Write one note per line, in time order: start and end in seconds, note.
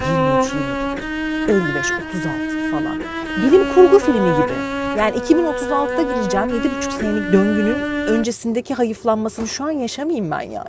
0.00 0.47 C4
0.47 0.97 C#4
1.00 1.50 D#4
1.51 2.00 F4
2.00 3.00 D#4
3.03 3.25 E4
3.25 3.50 D#4
3.50 4.00 C#4
4.00 4.48 B3
4.48 4.98 C#4
4.99 6.49 B3
6.49 6.99 C#4
7.02 8.24 D4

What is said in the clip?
23, 24. 55, 36 falan. Bilim kurgu filmi gibi. Yani 2036'da gireceğim 7,5 senelik döngünün öncesindeki hayıflanmasını şu an yaşamayayım ben ya.